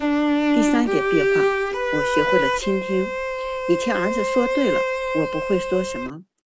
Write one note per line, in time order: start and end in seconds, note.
0.00 0.86 D4
0.86 1.73 G4
1.73 2.60 B4
2.60 6.08 C5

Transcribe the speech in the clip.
第三点变化，我学会了倾听。以前儿子说对了，我不会说什么；